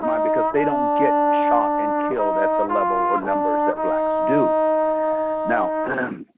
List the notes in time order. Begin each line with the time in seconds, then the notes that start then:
0.00 D#4
0.54 D4
2.17 D#4
2.68 F4
3.24 D4
3.75 D#4